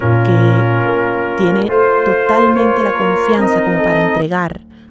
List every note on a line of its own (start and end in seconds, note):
0.00 0.84 A#2
0.00 1.68 C#4
0.00 1.68 F4
0.00 1.67 A#4
0.84 1.68 A#3
1.68 2.53 A3
1.68 3.37 F4
1.68 2.94 C5
1.68 2.54 C5
2.54 3.37 A#3
2.54 3.39 C#5
2.94 3.78 A#4
3.37 4.21 C4
3.37 4.22 D#4
3.37 4.22 D#5
3.78 4.20 A4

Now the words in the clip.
que tiene totalmente la confianza como para entregar